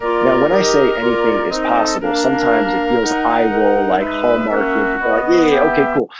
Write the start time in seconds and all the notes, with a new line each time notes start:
0.00 A#3 F4 A#4 D5
0.49 D#3 G4 D#5
0.98 A#3 F4 D5
1.49 C4 D#4 D#5
1.76 A4
1.99 A#3 D4 A#4 F5
2.99 D#4 F#5
3.49 D#3
3.98 G#3 B4 E5
4.48 A#3 C#4 F#4
5.00 B3 D#5
5.49 G4 E5